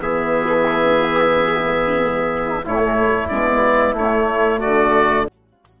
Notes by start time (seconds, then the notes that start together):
0.00 E3 B3 G#4 E5
2.64 A2 A3 E4 C#5
3.28 G#3 B3 D5
3.93 A3 C#5
4.59 F#4 D5
4.65 D3